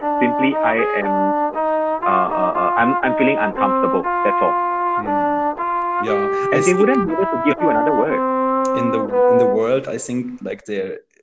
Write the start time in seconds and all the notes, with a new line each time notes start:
0.00 D4
0.50 D#4
0.77 G#4
1.02 D4
1.54 D#4
2.01 F4
2.30 D#4
2.54 F4
3.03 D#4
3.55 C4
4.03 F4
5.05 D4
5.57 F4
6.06 G4
7.07 E4
7.57 D4
8.07 C4
9.09 B3